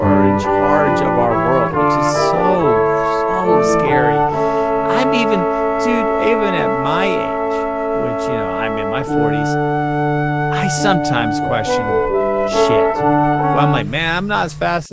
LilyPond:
<<
  \new Staff \with { instrumentName = "flute" } { \time 4/4 \tempo 4 = 139 b'2. cis''4 | d''2 cis''2 | d''4 fis''4 e''2~ | e''1~ |
e''1~ | e''4 fis''2.~ | fis''1 | e''2 fis''2 | }
  \new Staff \with { instrumentName = "saxophone" } { \time 4/4 d'4 g'2. | a'4 g'4 a'2~ | a'1~ | a'1~ |
a'1~ | a'1~ | a'2. b'4~ | b'4 a'2. | }
  \new Staff \with { instrumentName = "trombone" } { \time 4/4 g4 d'2 e'4 | f'4 e'8 d'8 e'2 | a4 d'4 cis'2~ | cis'1~ |
cis'1~ | cis'4 d'2.~ | d'1~ | d'4 cis'4 d'4 cis'4 | }
  \new Staff \with { instrumentName = "tuba" } { \time 4/4 g,4 g4 f4 e4 | d4 ais4 a2 | f8 e8 d4 a2~ | a1~ |
a1~ | a4 d2.~ | d4 d'4. cis'8 b8 a8 | g4 a4 d2 | }
>>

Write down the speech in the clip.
are in charge of our world, which is so so scary. I'm even, dude, even at my age, which you know I'm in my 40s, I sometimes question shit. Well, I'm like, man, I'm not as fast